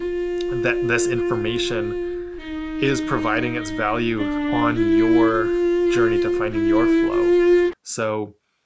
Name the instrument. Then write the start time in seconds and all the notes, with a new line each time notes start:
viola
0.00 F4
2.38 D#4
4.18 D4
4.76 E4
5.32 F4
6.52 E4
7.11 F4